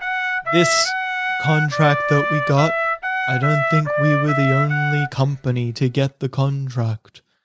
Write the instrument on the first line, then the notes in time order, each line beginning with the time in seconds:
trumpet
0.00 F#5
0.45 E5
0.85 F#5
1.71 D5
2.56 E5
3.02 F#5
3.41 E5
3.85 D5
4.27 E5
4.68 F#5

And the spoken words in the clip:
this contract that we got. I don't think we were the only company to get the contract.